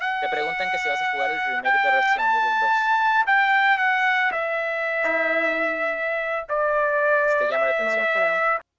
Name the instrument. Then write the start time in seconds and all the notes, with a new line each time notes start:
trumpet
0.00 F#5
1.64 G5
2.18 A5
3.26 G5
3.77 F#5
4.31 E5
6.49 D5
7.51 E5